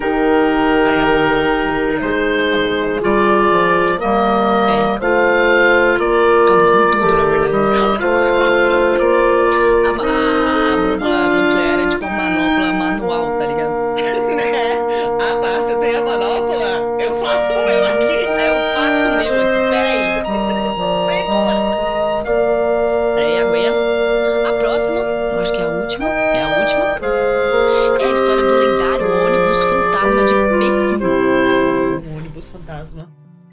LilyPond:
<<
  \new Staff \with { instrumentName = "oboe" } { \time 4/4 \tempo 4 = 60 ais'2 c''4 d''4 | dis''4 f''4 d''4. dis''8 | f''4 d''4 dis''4 f''4 | g''4 f''2.~ |
f''2~ f''16 g''4 c''8 gis''16~ | gis''16 ais''2 f''4.~ f''16~ | f''2 g''4 f''4 | dis''4 d''2 c''4 | }
  \new Staff \with { instrumentName = "horn" } { \time 4/4 g'2 gis'2 | ais'4 c''4 ais'2 | c''4. ais'4 a'8 ais'4~ | ais'1~ |
ais'4~ ais'16 d''4 dis''4.~ dis''16~ | dis''8. d''8 dis''4 d''4.~ d''16~ | d''2 dis''8 d''8 c''4~ | c''2 b'4 g'4 | }
  \new Staff \with { instrumentName = "clarinet" } { \time 4/4 dis'2. f'4 | ais4 f'2 g'4 | f'2 dis'4 f'4 | dis'4 d'2.~ |
d'4~ d'16 ais'2 c''8.~ | c''16 ais'2.~ ais'8.~ | ais'2. gis'4 | g'4 gis'4 g'8 f'8 e'4 | }
  \new Staff \with { instrumentName = "bassoon" } { \time 4/4 dis2 gis4 g8 f8 | g4 a4 ais4 a8 g8 | a4 ais4 c'4 d'4 | dis'4 ais2.~ |
ais2~ ais16 dis'8 d'8 c'8.~ | c'16 g8 f8 g8 gis8 ais4.~ ais16~ | ais2 dis'4 gis8 ais8 | c'4 f4 g4 c4 | }
>>